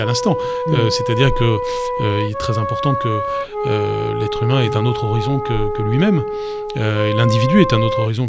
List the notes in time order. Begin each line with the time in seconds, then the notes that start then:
0.00 B4
2.31 C#5
3.48 G#4
6.93 C5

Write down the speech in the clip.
à l'instant. Mm. C'est-à-dire qu'il est très important que l'être humain ait un autre horizon que, que lui-même. L'individu est un autre horizon